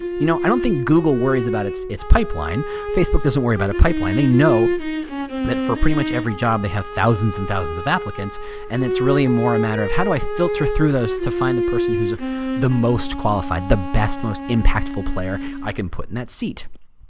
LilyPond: \new Staff \with { instrumentName = "viola" } { \time 4/4 \tempo 4 = 122 f'2 fis'2 | gis'2.~ gis'16 g'16 f'16 dis'16~ | dis'8. f'4 dis'8 cis'8 c'4 dis'16~ | dis'8. gis'2.~ gis'16~ |
gis'4.~ gis'16 fis'4 gis'4 ais'16~ | ais'8. gis'4. fis'8 f'4~ f'16~ | f'8. c'4 cis'2~ cis'16~ | cis'1 | }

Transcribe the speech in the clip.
You know, I don't think Google worries about its, its pipeline. Facebook doesn't worry about a pipeline. They know that for pretty much every job they have thousands and thousands of applicants and it's really more a matter of how do i filter through those to find the person who's the most qualified the best most impactful player i can put in that seat